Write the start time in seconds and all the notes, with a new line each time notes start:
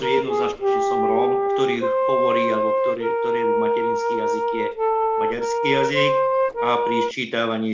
0.00 A#4
0.24 G#4
0.58 G4
1.80 C5
2.97 A#4
4.74 A4
5.37 A#4
5.92 C5
6.53 A#4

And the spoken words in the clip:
jednoznačne som Róm, ktorý hovorí, alebo ktoré, ktorému materinský jazyk je maďarský jazyk a pri sčítavaní